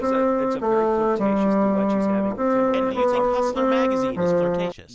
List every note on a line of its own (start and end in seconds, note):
0.00 0.59 C4
0.60 1.18 A3
1.18 2.36 G3
2.36 2.94 C4
2.94 3.53 B3
3.54 4.13 C4
4.16 4.72 F3